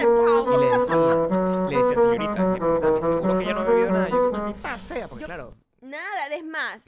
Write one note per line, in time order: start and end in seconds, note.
0.00 0.43 A#3
0.44 0.87 B3
0.87 1.29 E3
1.29 1.71 F#3
1.72 1.94 B3
1.95 2.16 A#3
2.16 2.36 G#3
2.36 2.58 F#3
2.59 2.80 E3
2.81 3.00 D#3
3.00 3.22 E3
3.22 3.43 F#3
3.43 3.65 G#3
3.65 3.87 A#3
3.87 4.09 F#3
4.09 4.31 B3
4.31 4.52 G#3